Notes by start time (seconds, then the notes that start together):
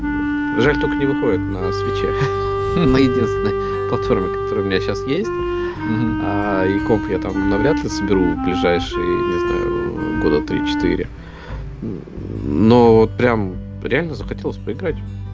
0.00 D4
1.58 G4
5.21 F4
5.76 D#4
7.31 D4
7.85 D#4
8.09 D4
8.34 C4
8.90 F4
9.92 D#4
10.44 D4